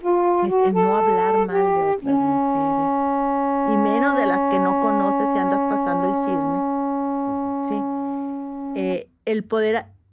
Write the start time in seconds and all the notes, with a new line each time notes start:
0.00 F4
0.47 F#4
0.72 A4
1.47 G4
1.98 C#4